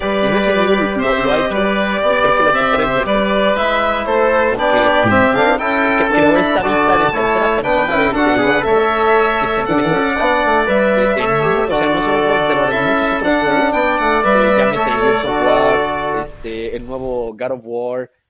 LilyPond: <<
  \new Staff \with { instrumentName = "violin" } { \time 4/4 \tempo 4 = 118 d''2 e''8 dis''8 d''4~ | d''4 e''4 d''4 e''4 | c''4 d''4 e''8 f''8 g''4 | a''8 b''8 a''2 g''4 |
fis''4 e''2 fis''4~ | fis''4 e''2 d''4~ | d''4 e''4 fis''4 g''8 fis''8 | e''4. d''2~ d''8 | }
  \new Staff \with { instrumentName = "oboe" } { \time 4/4 b'2 c''4 b'4 | d''4. c''8 b'2 | a'4 g'2 a'4~ | a'4 d''4 cis''4 b'4 |
a'8 b'8 cis''2 d''4~ | d''2 cis''4 a'4~ | a'2. d''4~ | d''4 cis''4 a'2 | }
  \new Staff \with { instrumentName = "trombone" } { \time 4/4 g'1~ | g'2. e'4~ | e'4 d'4 c'8 d'8 e'4 | d'8 e'8 fis'4 e'4 d'8 e'8 |
fis'8 gis'8 a'2. | d'4 b'4 a'8 g'8 fis'4~ | fis'4 e'4 d'2 | b'4 a'4 fis'2 | }
  \new Staff \with { instrumentName = "bassoon" } { \time 4/4 g2 c'4 g4 | b4 c'4 g4 gis4 | a4 b4 c'4 cis'4 | d'4 d4 a4 b8 cis'8 |
d'4 a2 d'8 cis'8 | b8 a8 g4 a4 d4~ | d4 cis'4 d'8 cis'8 b8 a8 | g4 a4 d2 | }
>>